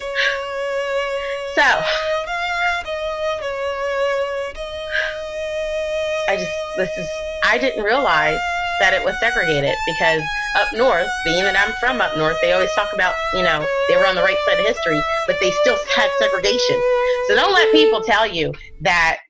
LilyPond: \new Staff \with { instrumentName = "violin" } { \time 4/4 \tempo 4 = 106 cis''2. dis''4 | f''4 dis''4 cis''2 | dis''1~ | dis''2 f''2 |
fis''4 a''4 gis''4 fis''4~ | fis''4 dis''2 e''4 | cis''4 d''4 e''4 d''4 | cis''4 b'2 a'4 | }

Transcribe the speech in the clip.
So, I just, this is, I didn't realize that it was segregated because up north, being that I'm from up north, they always talk about, you know, they were on the right side of history, but they still had segregation. So don't let people tell you that